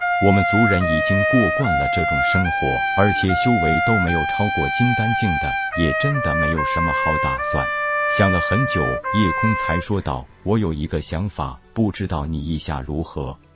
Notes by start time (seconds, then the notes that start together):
0.00 F5
0.80 D#5
1.63 F5
2.44 G5
3.28 F5
4.07 G5
5.72 D#5
6.13 D5
6.56 C5
7.37 D5
9.04 C5